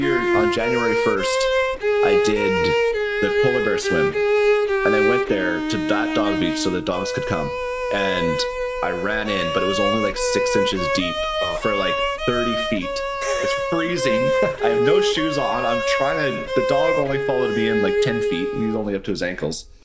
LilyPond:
\new Staff \with { instrumentName = "violin" } { \time 4/4 \tempo 4 = 102 f'4 ais'4 c''4 gis'4 | ais'4 gis'4. g'8 gis'4 | g'4 dis'2~ dis'8. b'16~ | b'2.~ b'8. cis''16~ |
cis''4~ cis''16 b'4 cis''8 dis''4 cis''16~ | cis''8. dis''4 cis''2 c''16~ | c''8. gis'4 cis''2~ cis''16 | c''4 gis'2. | }